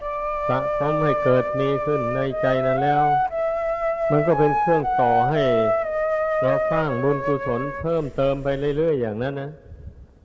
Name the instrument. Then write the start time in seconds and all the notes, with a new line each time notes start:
flute
0.00 D5
2.29 D#5
2.54 E5
2.77 F#5
3.29 E5
4.30 G#5
4.81 F#5
5.33 E5
5.84 D#5
6.86 C#5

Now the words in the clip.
สะสมให้เกิดมีขึ้นในใจนั้นแล้วมันก็เป็นเครื่องต่อให้เราสร้างบุญกุศลเพิ่มเติมไปเรื่อยๆอย่างนั้นนะ